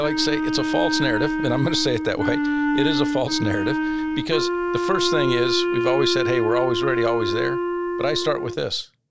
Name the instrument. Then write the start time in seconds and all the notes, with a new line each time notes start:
clarinet
0.00 D#4
2.16 D4
3.23 D#4
4.28 F4